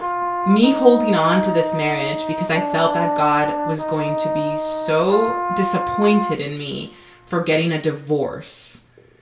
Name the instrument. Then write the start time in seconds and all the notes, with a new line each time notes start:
trombone
0.00 F4
0.61 D#4
2.52 D4
3.78 D#4
5.10 F4